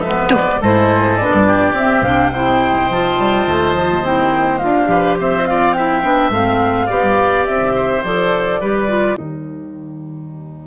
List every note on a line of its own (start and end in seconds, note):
0.00 0.60 G#3
0.00 0.62 B3
0.00 0.60 B4
0.00 0.29 E5
0.34 0.62 D5
0.60 1.17 A3
0.60 1.20 E4
0.60 1.46 A4
0.60 1.16 C5
1.16 1.72 B3
1.16 1.76 D4
1.16 1.73 D5
1.46 2.32 G4
1.72 2.29 C4
1.72 2.04 C4
1.72 2.02 E5
2.02 2.32 D4
2.02 2.30 F5
2.30 2.88 C3
2.30 2.91 E4
2.30 4.89 C5
2.30 2.90 G5
2.90 3.18 F3
2.90 4.04 F4
2.90 4.05 A5
3.18 3.47 G3
3.47 3.73 A3
3.73 4.02 F3
4.02 4.60 C4
4.02 4.59 E4
4.02 4.58 G5
4.58 4.85 F4
4.58 5.15 F5
4.64 5.19 D4
4.85 5.42 G4
4.85 5.18 B4
5.19 6.03 C4
5.19 5.48 C5
5.19 5.46 E5
5.46 5.75 F4
5.46 5.76 D5
5.46 5.73 F5
5.73 6.02 E4
5.73 6.86 E5
5.73 6.30 G5
6.02 6.30 B3
6.02 6.31 D4
6.30 6.87 A3
6.30 6.88 C4
6.30 7.45 F5
6.86 7.47 B3
6.86 8.02 G4
6.86 7.72 D5
7.45 8.04 C4
7.45 8.03 E5
7.75 8.60 C5
8.04 8.61 F3
8.04 8.62 A4
8.04 9.16 D5
8.60 9.16 G3
8.60 8.88 G4
8.60 9.16 B4
8.88 9.16 F4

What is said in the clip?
tout.